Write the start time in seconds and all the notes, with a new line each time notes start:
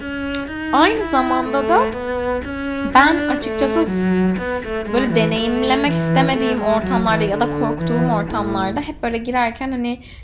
0.00 C#4
0.47 D#4
0.99 E4
1.44 A3
1.92 B3
2.44 C#4
2.94 D4
3.41 A3
3.86 F#3
4.37 B3
4.64 A3
4.85 G#3
5.10 E3
5.38 A3
5.86 E3
6.33 A3
6.57 G#3
6.82 F#3
7.08 E3
7.31 D3
7.77 E3
8.29 A2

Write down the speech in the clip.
aynı zamanda da ben açıkçası böyle deneyimlemek istemediğim ortamlarda ya da korktuğum ortamlarda hep böyle girerken hani